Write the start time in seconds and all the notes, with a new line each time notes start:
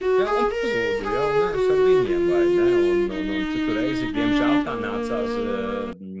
0.01 F#4
0.26 G#4
0.51 A#4
1.03 G#4
1.53 F#4
2.06 F4
3.10 D#4
4.14 D4
4.65 A#3